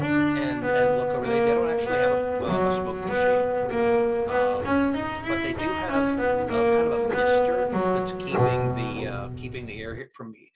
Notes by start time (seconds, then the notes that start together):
0.00 D4
0.62 B3
1.24 A#3
1.85 B3
2.48 F#3
3.08 B3
3.70 A#3
4.29 B3
4.65 C#4
4.94 D#4
5.24 E4
5.58 D#4
5.88 C#4
6.18 B3
6.49 A#3
7.13 B3
7.73 F#3
8.37 B2